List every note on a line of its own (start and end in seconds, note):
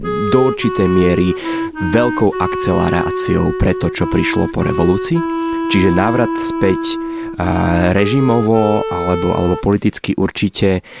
0.02 0.58 G#4
0.58 1.41 F#4
1.41 1.69 E4
1.72 2.28 D#4
2.28 3.96 F#4
3.96 4.53 E4
4.56 5.11 F#4
5.11 7.36 E4
7.36 7.93 D#4
7.93 8.49 G#4
8.51 9.64 A4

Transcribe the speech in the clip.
do určitej miery veľkou akceleráciou pre to, čo prišlo po revolúcii. Čiže návrat späť režimovo alebo, alebo politicky určite